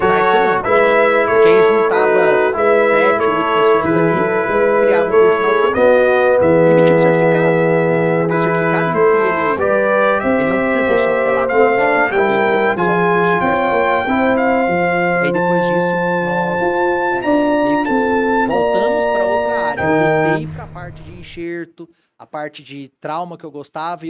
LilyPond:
<<
  \new Staff \with { instrumentName = "trumpet" } { \time 4/4 \tempo 4 = 94 cis''4 e''4 cis''4 b'4 | e''4 cis''4 b'2 | cis''4 dis''4 e''2~ | e''4 b'4 c''4 d''4 |
e''2 f''4 g''4 | gis''4 g''4. f''4. | a''2. ais''4 | a''4 ais''2 g''4 | }
  \new Staff \with { instrumentName = "horn" } { \time 4/4 a'4 b'4 a'4 fis'4 | b'4 a'4 gis'8 a'8 b'4 | a'8 gis'8 fis'4 gis'2~ | gis'2 a'4 b'4 |
c''2. ais'4 | gis'4 cis''4 c''2~ | c''2. d''4 | a'4 d''2 ais'4 | }
  \new Staff \with { instrumentName = "trombone" } { \time 4/4 fis'4 e'2 dis'4 | e'1~ | e'4 b2.~ | b4 e'2 g'4~ |
g'2 c'8 d'8 e'4 | f'2 e'4 f'4~ | f'1~ | f'2. dis'4 | }
  \new Staff \with { instrumentName = "tuba" } { \time 4/4 fis4 gis4 a2 | gis4 a4 e8 fis8 gis4 | a4 b4 e2~ | e2 a4 g4 |
c'4 ais4 a4 g4 | f4 c'8 ais8 c'4 f4~ | f2 f'4 d'4 | c'4 ais2 dis4 | }
>>